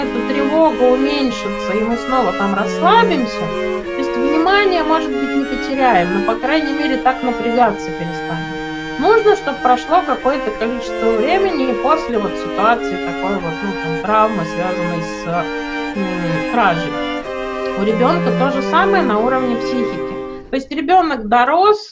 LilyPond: <<
  \new Staff \with { instrumentName = "violin" } { \time 4/4 \tempo 4 = 94 gis'4 dis''2 e''4 | dis''2 cis''4 dis''4 | f''8 fis''8 gis''4 g''4 f''4 | g''1~ |
g''4 f''8 dis''8 cis''4 dis''4 | f''4 g''4 gis''2 | g''4 gis''4 g''8 f''8 dis''4 | d''2 c''2 | }
  \new Staff \with { instrumentName = "violin" } { \time 4/4 dis'4 gis'4 c''4 cis''4~ | cis''4 c''4 ais'4 gis'4~ | gis'4 ais'2.~ | ais'1 |
c''2 ais'4 gis'4~ | gis'4 ais'4 c''2 | ais'4 c''4 d''4 c''4~ | c''4 b'4 g'2 | }
  \new Staff \with { instrumentName = "viola" } { \time 4/4 c'4 dis'4 gis'2 | a'4 gis'8 fis'8 f'4 dis'4 | cis'8 dis'8 f'4 dis'4 d'4 | dis'1~ |
dis'4 f'2 dis'4 | cis'2 dis'2 | d'4 dis'4 d'4 g'4 | gis'4 g'8 f'8 dis'2 | }
  \new Staff \with { instrumentName = "cello" } { \time 4/4 gis4 c'4 gis4 cis'4 | fis4 gis4 ais4 c'4 | cis'4 d'4 dis'4 ais4 | dis2. dis'8 d'8 |
c'8 ais8 a4 ais4 c'4 | cis'4 ais4 gis2 | ais4 c'4 b4 c'4 | f4 g4 c2 | }
>>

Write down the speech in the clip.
эта тревога уменьшится, и мы снова там расслабимся, то есть внимание, может быть, не потеряем, но, по крайней мере, так напрягаться перестанем. Нужно, чтобы прошло какое-то количество времени после вот ситуации такой вот, ну, там, травмы, связанной с м, кражей. У ребенка то же самое на уровне психики. То есть ребенок дорос,